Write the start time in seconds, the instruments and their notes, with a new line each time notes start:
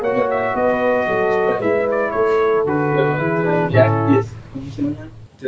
0.00 tuba A#3, trombone F#4, horn C#5, trumpet F#5
0.30 trumpet E5
0.54 tuba B3, horn B4, trumpet D#5
1.06 tuba F#3, horn A4
1.58 tuba G#3, trombone E4, horn B4, trumpet E5
1.91 trumpet D5
2.10 tuba A3, horn A4, trumpet C#5
2.65 tuba D3, trombone F#4, trumpet B4
3.18 tuba E3, trombone E4, horn G#4
3.44 trombone D4
3.70 tuba A2, trombone C#4, horn E4, trumpet A4